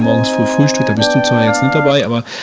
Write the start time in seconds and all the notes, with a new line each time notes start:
0.00 C4 D#4 C5 G#5
0.95 B3 D4 D5 G5
1.46 F5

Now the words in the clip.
morgens früh Frühstück. Da bist du zwar jetzt nicht dabei, aber